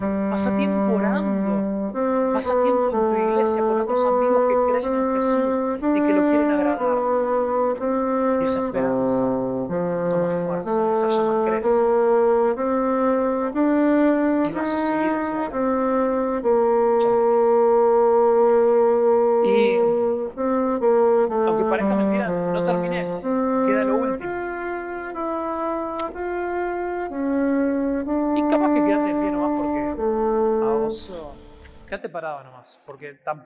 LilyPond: \new Staff \with { instrumentName = "bassoon" } { \time 4/4 \tempo 4 = 62 g2 c'8 b8 a4 | b4 c'4 d'4 b4 | c'4 c4 f4 a4 | ais4 c'4 d'4 dis'4 |
c'4 ais2.~ | ais4 c'8 ais8 a8 g8 f4 | c'4 f'4 e'4 f'4 | cis'4 d'2 a4 | }